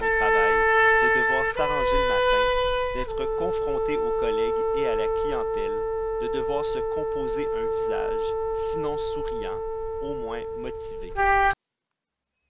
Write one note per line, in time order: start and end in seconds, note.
0.00 1.54 A4
1.55 3.06 B4
3.06 11.14 A4
11.15 11.53 G4